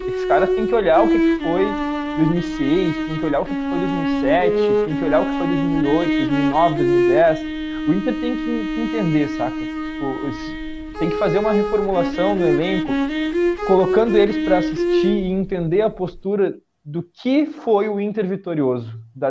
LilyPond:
\new Staff \with { instrumentName = "viola" } { \time 4/4 \tempo 4 = 126 fis'2 e'4 d'4~ | d'4 dis'2~ dis'16 cis'8.~ | cis'4~ cis'16 gis4 cis'4.~ cis'16~ | cis'16 dis'4 cis'8 dis'8 f'4 dis'8.~ |
dis'1~ | dis'2. gis'4~ | gis'4 cis'8 dis'8 f'8 dis'8 cis'8 dis'8 | f'8 gis'8 fis'8 f'8 dis'4 f'4 | }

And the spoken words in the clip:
Esses caras têm que olhar o que, que foi 2006, tem que olhar o que, que foi 2007, tem que olhar o que foi 2008, 2009, 2010. O Inter tem que, que entender, saca? Tipo, tem que fazer uma reformulação no elenco, colocando eles para assistir e entender a postura do que foi o Inter vitorioso, da,